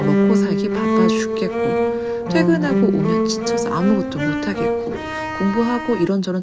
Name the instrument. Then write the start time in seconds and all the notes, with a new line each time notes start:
double bass
0.00 G3
0.75 A3
1.51 A#3
2.26 F3
2.67 G3
3.03 A3
3.41 A#3
3.78 C4
4.17 D4
4.54 A#3
4.95 D#4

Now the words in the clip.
먹고 살기 바빠 죽겠고, 퇴근하고 오면 지쳐서 아무것도 못하겠고, 공부하고 이런저런